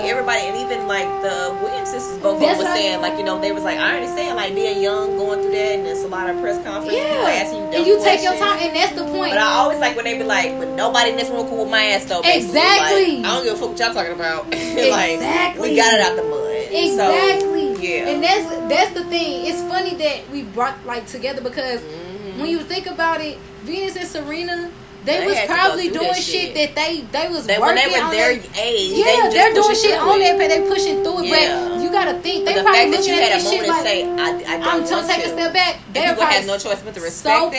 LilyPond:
\new Staff \with { instrumentName = "horn" } { \time 4/4 \tempo 4 = 54 g'2 dis'4. f'8 | g'4. f'8 dis'2 | d'4 c'2 f'4~ | f'4 e'4 a'4 g'4 |
f'8 e'8 f'4 g'2~ | g'1~ | g'2 a'4 g'4 | f'4 g'4 f'16 e'16 f'8 e'4 | }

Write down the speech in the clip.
Like, everybody, and even like the Williams sisters, both of them I- saying, like, you know, they was like, I understand, like, being young, going through that, and it's a lot of press conferences, people Yeah, asking you and you take your time, and that's the point. But I always like when they be like, but nobody in this room cool with my ass though. Basically. Exactly. Like, I don't give a fuck what y'all talking about. like, Exactly. we got it out the mud. Exactly. So, yeah. And that's that's the thing. It's funny that we brought like together because Mhm. when you think about it, Venus and Serena, they, They was probably doing shit. that they they was they, working when they were on their that- age, Yeah, they just they're doing shit on it. that, they pushing through it. Yeah. But you gotta think they the probably fact that looking you at had a shit moment like to say, I, I don't I'm want trying to take a step back. They're people had no choice but to respect so that.